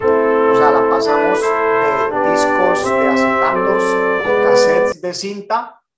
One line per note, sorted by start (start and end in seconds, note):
0.00 2.12 A3
0.00 1.04 C4
0.00 1.42 E4
0.00 1.06 A4
1.04 1.40 D4
1.04 1.42 B4
1.41 2.10 E4
1.41 2.11 A4
1.41 2.12 C5
2.10 2.83 B3
2.10 2.80 D4
2.10 3.52 G4
2.10 2.84 D5
2.82 4.23 C4
2.82 3.50 C4
2.82 3.55 E5
3.50 4.21 F#3
3.50 4.23 A4
3.50 4.92 D5
4.24 4.92 G#3
4.24 4.92 B3
4.24 4.92 B4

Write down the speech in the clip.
o sea, la pasamos de discos de acetatos y cassettes de cinta